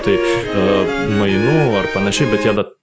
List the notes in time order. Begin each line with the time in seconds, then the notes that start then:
0.00 A#3 F4 A#4 C#5
0.42 C4 D#4 G#4 D#5
0.85 C#4 F5
1.09 D#4 F#5
1.27 D4 F4 A#4 G#5
1.69 D#4 G5
2.14 G#3 C5 G#5